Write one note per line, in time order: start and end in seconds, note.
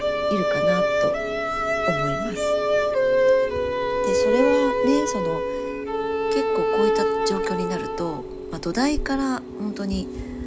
0.00 1.13 D5
1.13 2.31 E5
2.35 2.94 D5
2.94 3.49 C5
3.49 5.84 B4
5.85 8.20 A4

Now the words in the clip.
いるかなと思います。でそれはねその結構こういった状況になると、まあ、土台から本当に